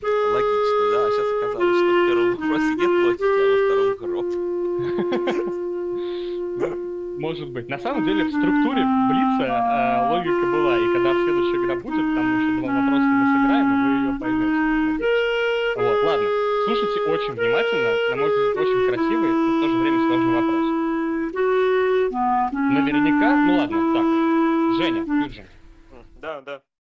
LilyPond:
\new Staff \with { instrumentName = "clarinet" } { \time 4/4 \tempo 4 = 76 gis'2 f'4 dis'8 f'8 | g'4 f'2.~ | f'2 dis'8 d'8 c'4 | ais4 f'2 dis'4 |
cis'2 dis'4 ais'4 | gis'2 ais'4 gis'8 fis'8 | e'2. fis'4 | b8 cis'8 d'4 e'4.~ e'16 d'16 | }